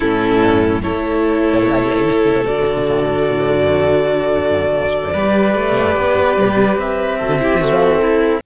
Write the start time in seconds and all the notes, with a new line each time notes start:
0.00 A2 C#4 E4 A4
0.82 A3 E4 A4 C#5
2.44 D3 F#4 D5
5.12 G3 G4 B4
5.55 A3
5.96 B3
6.36 G3
6.77 C4 E5
7.18 F#4 A4
7.40 E4 G4
7.60 F#4 A4
8.01 E4